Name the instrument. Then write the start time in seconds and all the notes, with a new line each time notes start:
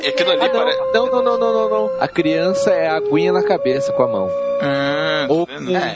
horn
0.00 C5
2.16 C#5
2.87 G#4
3.55 C#5